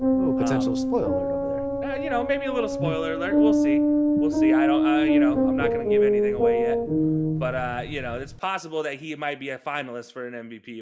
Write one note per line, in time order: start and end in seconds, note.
0.00 1.02 C4
1.04 3.29 C#4
3.29 4.31 D4
4.32 5.07 D#4
5.07 5.32 D4
5.34 5.60 C4
5.60 5.84 A#3
5.84 6.35 G#3
6.39 6.87 A#3
6.87 7.38 D#3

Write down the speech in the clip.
Oh, potential Um, spoiler alert over there. Uh, you know, maybe a little spoiler alert. We'll see. We'll see. I don't. Uh, you know, I'm not going to give anything away yet. But uh, you know, it's possible that he might be a finalist for an MVP